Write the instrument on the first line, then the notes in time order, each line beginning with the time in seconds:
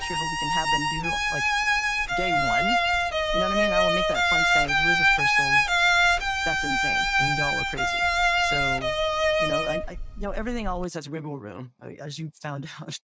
violin
0.00 A#5
1.03 G#5
2.07 F5
3.11 D#5
4.14 F5
4.67 G5
5.18 G#5
5.67 F5
6.20 G5
7.77 F5
8.80 D#5